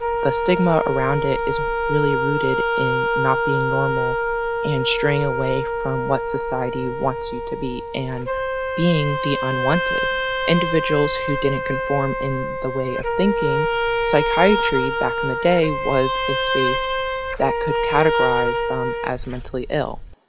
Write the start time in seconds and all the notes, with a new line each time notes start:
0.00 A#4
8.25 C5
13.03 A#4
15.62 C5
17.39 A#4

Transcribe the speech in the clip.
the stigma around it is really rooted in not being normal and straying away from what society wants you to be and being the unwanted individuals who didn't conform in the way of thinking, psychiatry back in the day was a space that could categorize them as mentally ill.